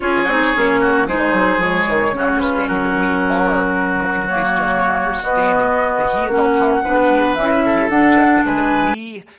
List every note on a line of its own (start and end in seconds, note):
0.00 0.27 C#4
0.00 0.26 F4
0.00 0.80 G#4
0.00 1.06 C#5
0.27 0.53 C4
0.27 0.55 D#4
0.55 1.07 A#3
0.55 1.08 C#4
0.80 1.07 F#4
1.07 1.32 G#3
1.07 1.60 D#4
1.07 2.15 G#4
1.07 1.61 C5
1.32 1.57 F#3
1.57 1.84 F3
1.57 2.13 G#3
1.57 2.39 C#5
1.88 2.13 D#3
2.13 2.67 C#3
2.13 4.27 C#4
2.13 2.41 F#4
2.39 2.67 F4
2.39 2.66 B4
2.67 5.22 F#3
2.67 6.82 F#4
2.67 4.27 A#4
4.27 5.22 A#3
4.27 5.21 C#5
5.22 6.27 B3
5.22 6.29 B3
5.22 6.30 D#5
6.27 6.81 A#3
6.27 6.83 C#4
6.27 7.34 F#5
6.83 7.37 B3
6.83 7.38 D4
6.83 7.64 B4
7.34 7.89 C#4
7.34 7.91 E4
7.34 7.88 E5
7.64 8.45 A4
7.89 8.43 D4
7.89 8.94 D4
7.89 8.43 F#5
8.45 8.94 G#3
8.45 8.94 B4
8.45 8.94 G#5